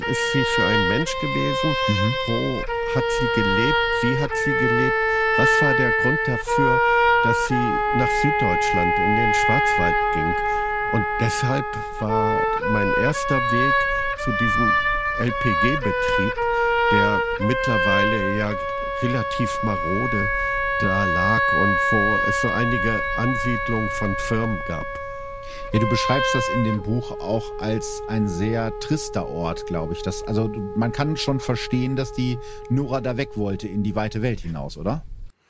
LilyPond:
\new Staff \with { instrumentName = "oboe" } { \time 4/4 \tempo 4 = 56 ais'4 c''4. ais'4. | a'2 ais'4 gis'4~ | gis'2.~ gis'16 a'8 b'16~ | b'16 cis''4 d''4 cis''8 b'8 ais'8.~ |
ais'16 c''4 cis''2~ cis''8.~ | cis''1 | c''4 gis'2.~ | gis'1 | }